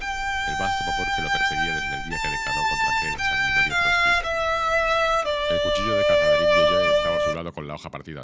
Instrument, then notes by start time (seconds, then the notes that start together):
violin
0.00 G5
2.10 A5
3.18 G5
3.69 F5
4.23 E5
5.24 D5